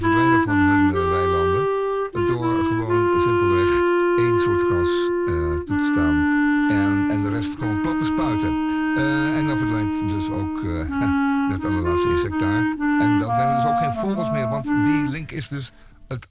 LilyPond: \new Staff \with { instrumentName = "clarinet" } { \time 4/4 \tempo 4 = 127 e'4 d'4 g'2~ | g'8 f'8 e'4 f'2~ | f'1 | d'1 |
dis'1~ | dis'2. cis'4~ | cis'8 dis'8 f'4 dis'4 d'4 | ais4. a16 g16 a4 d'4 | }